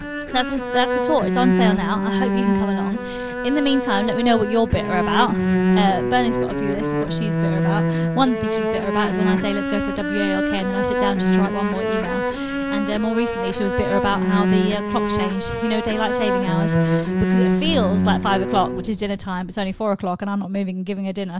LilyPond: \new Staff \with { instrumentName = "cello" } { \time 4/4 \tempo 4 = 102 d'8 cis'8 b4 fis4 g4~ | g4 b2. | gis4 fis4 b,4 cis8 d8 | e2 a4 gis8 fis8 |
cis'4 d'4 b4 fis8 gis8 | a8 b8 cis'4 ais4 b4 | fis4 gis4 ais4 b4 | e4 fis4 fis,4 b,4 | }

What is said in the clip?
that's just, that's the tour. It's on sale now. I hope you can come along. In the meantime, let me know what you're bitter about. Uh, Bernie's got a few lists of what she's bitter about. One thing she's bitter about is when I say let's go for a WALK and then I sit down just to write one more email. And uh, more recently, she was bitter about how the uh, clocks changed, you know, daylight saving hours, because it feels like five o'clock, which is dinner time. But it's only four o'clock and I'm not moving and giving her dinner.